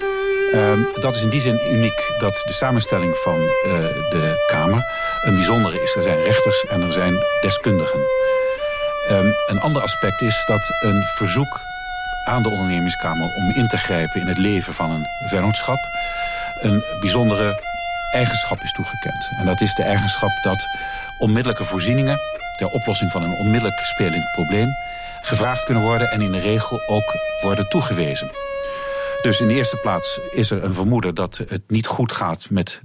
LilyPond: \new Staff \with { instrumentName = "violin" } { \time 4/4 \tempo 4 = 63 g'4 d''2 c''4 | d''4 e''4 c''4 d''4 | c''4 d''4 e''2 | fis''2.~ fis''8 f''8~ |
f''4. dis''4 f''4 g''8~ | g''2~ g''8 dis''4 f''8~ | f''2~ f''8 dis''8 f''8 dis''8~ | dis''4.~ dis''16 cis''2~ cis''16 | }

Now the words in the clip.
Ehm, dat is in die zin uniek dat de samenstelling van eh, de Kamer een bijzondere is. Er zijn rechters en er zijn deskundigen. Ehm, een ander aspect is dat een verzoek aan de ondernemingskamer om in te grijpen in het leven van een vennootschap een bijzondere eigenschap is toegekend. En dat is de eigenschap dat onmiddellijke voorzieningen ter oplossing van een onmiddellijk spelend probleem gevraagd kunnen worden en in de regel ook worden toegewezen. Dus in de eerste plaats is er een vermoeden dat het niet goed gaat met